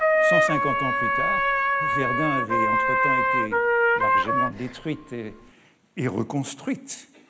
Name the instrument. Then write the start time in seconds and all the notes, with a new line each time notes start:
trumpet
0.00 D#5
0.48 C#5
2.49 C5
3.51 A#4
3.99 C5
4.26 C#5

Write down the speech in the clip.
150 ans plus tard, Verdun avait entre-temps été largement détruite et, reconstruite,